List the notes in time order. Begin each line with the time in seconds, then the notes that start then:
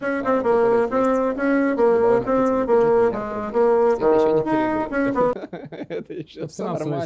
0.01 C#4
0.24 C4
0.43 A#3
0.90 C4
1.36 C#4
1.76 A#3
2.25 C4
2.67 A#3
3.11 G#3
3.52 A#3
4.00 D#3
4.44 D#4
4.90 C#4
5.14 B3